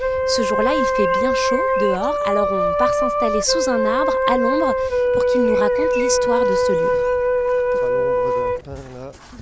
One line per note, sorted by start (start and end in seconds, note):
0.00 1.97 C5
1.97 3.45 D5
3.46 4.89 C5
4.89 8.58 B4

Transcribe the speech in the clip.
Ce jour-là, il fait bien chaud dehors, alors on part s'installer sous un arbre, à l'ombre, pour qu'ils nous racontent l'histoire de ce lieu. À l'ombre d'un pin, là.